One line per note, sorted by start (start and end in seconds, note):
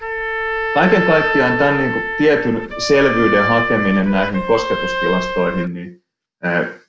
0.00 2.68 A4
2.70 4.03 D5
4.05 4.31 B4
4.33 5.67 C5